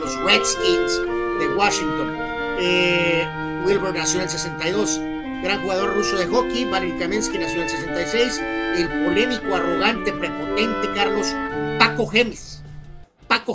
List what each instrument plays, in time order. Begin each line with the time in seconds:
0.00 tuba C4, viola G4, oboe C5 E5
0.29 tuba A#3
0.54 tuba A3, viola F4, oboe F5
1.05 tuba A#3, oboe A#4 D5
1.33 tuba G#3
1.58 tuba G3, viola D#4, oboe D#5
1.83 tuba D#3
2.13 tuba A#3, oboe F5
2.37 viola D4
2.63 tuba D#3, viola D#4, oboe G5
4.72 tuba D#4
5.22 tuba C4, oboe C5
5.76 tuba A#3, viola F4, oboe D5
6.27 tuba C4, oboe C5
6.81 viola E4
7.11 oboe A#4
7.30 tuba C#4, oboe A4 A5
7.85 viola D4, tuba D4, oboe F#5
8.36 tuba C#4, viola E4, oboe G5
8.88 tuba D4, viola D4, oboe F#5
9.42 tuba A3, viola C#4, oboe E5
9.68 tuba G3
9.92 tuba F#3, viola D4, oboe D5
10.20 oboe E5
10.45 tuba G3, oboe B4
10.97 tuba A3, viola C#4, oboe A4
11.49 tuba D3, viola A3, oboe F#5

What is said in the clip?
los Redskins de Washington. Eh, Wilbur nació en el 62, gran jugador ruso de hockey. Valery Kamensky nació en el 66. El polémico, arrogante, prepotente Carlos Paco Gemes. Paco